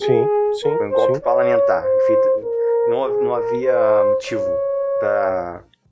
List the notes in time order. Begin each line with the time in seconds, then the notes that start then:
0.00 G#4
0.62 A#4
0.89 C5
1.22 C#5
1.81 C5
2.42 A#4
3.03 G#4
3.33 A#4
3.62 C5
4.24 C#5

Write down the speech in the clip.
sim, sim. Foi um golpe sim. parlamentar. Não, não havia motivo para